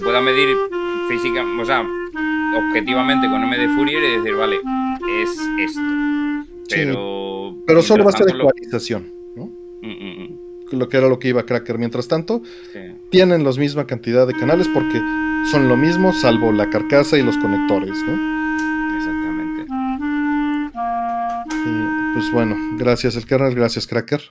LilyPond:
\new Staff \with { instrumentName = "clarinet" } { \time 4/4 \tempo 4 = 84 g'4 f'2 dis'4 | c'4 d'8 f'8 g'8 c'8 f'8 dis'8 | d'4 f'2.~ | f'1~ |
f'1 | dis'1 | d'4 dis'2~ dis'8 c'8 | d'4 ais4 dis'2 | }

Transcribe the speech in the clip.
pueda medir física, o sea, objetivamente con MD Fourier y decir, vale, es esto. Pero, pero solo va a ser ecualización, ¿no? Mm, mm, mm. Lo que era lo que iba a Cracker. Mientras tanto, tienen la misma cantidad de canales porque son lo mismo, salvo la carcasa y los conectores, ¿no? Exactamente. Pues bueno, gracias el kernel, gracias Cracker